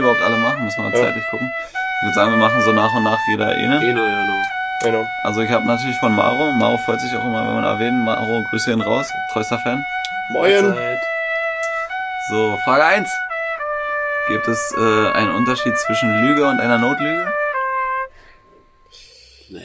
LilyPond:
\new Staff \with { instrumentName = "trumpet" } { \time 4/4 \tempo 4 = 106 d''4 e''2 fis''4 | d''4 a''4 fis''4 g''4 | fis''1~ | fis''2.~ fis''8 e''8 |
fis''2. e''4~ | e''4 fis''2~ fis''8 e''8 | d''2 cis''4. d''8 | e''4 fis''4 e''8 d''8 c''4 | }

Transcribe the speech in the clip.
überhaupt alle machen, müssen wir Ja. zeitlich gucken. Ich würde sagen, wir machen so nach und nach jeder eine. Eno, ja, no. Genau. Also ich habe natürlich von Maro, Maro freut sich auch immer, wenn wir ihn erwähnen. Maro, Grüße ihn raus, treuster Fan. Moin. So, Frage eins: Gibt es äh, einen Unterschied zwischen Lüge und einer Notlüge? Nee.